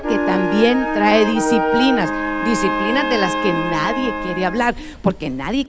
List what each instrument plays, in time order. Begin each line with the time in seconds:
0.00 bassoon D4, clarinet F4, oboe A#4, flute G#5
0.66 bassoon D#4, clarinet D#4
1.02 oboe C5
1.33 bassoon D#3, oboe A#4, flute G5
1.99 bassoon G#3, oboe C5, flute G#5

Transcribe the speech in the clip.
que también trae disciplinas, disciplinas de las que nadie quiere hablar, porque nadie